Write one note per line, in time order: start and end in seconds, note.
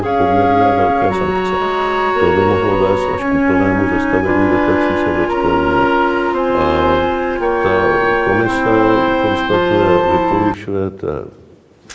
0.00 1.08 C#4
0.00 1.05 G#4
0.00 4.24 C#5
0.00 1.09 F5
1.09 1.59 F#3
1.09 3.19 F#4
1.09 3.18 A#5
1.59 2.12 G#3
2.13 2.66 A#3
2.69 3.18 B3
3.18 4.24 C#4
3.18 3.70 C#4
3.18 5.29 G#5
3.70 4.23 D#4
4.23 5.30 D4
4.23 8.45 F4
4.23 5.28 B4
5.28 6.32 C#4
5.28 6.33 A#4
5.28 6.34 A#5
6.32 7.37 C4
6.32 7.38 C5
6.32 7.39 G#5
7.39 8.45 A#3
7.39 8.44 C#5
7.39 9.50 G5
8.44 9.49 C4
8.44 9.49 E4
8.44 10.54 C5
9.49 10.54 F3
9.49 10.01 F4
9.49 10.54 A5
10.05 10.54 E4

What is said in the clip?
poměrně velké sankce. To by mohlo vést až k úplnému zastavení dotací z Evropské unie. A ta komise konstatuje, vy porušujete